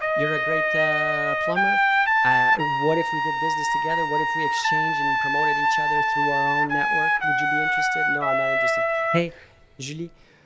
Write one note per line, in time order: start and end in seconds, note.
0.00 1.54 D#5
1.55 2.06 G5
2.06 2.57 A5
2.59 4.62 A#5
4.62 6.68 A5
6.68 7.20 G#5
7.20 8.21 F#5
8.21 9.23 E5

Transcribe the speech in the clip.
you're a great uh, plumber. Uh, what if we did business together? What if we exchanged and promoted each other through our own network? Would you be interested? No, I'm not interested. Hey, Julie,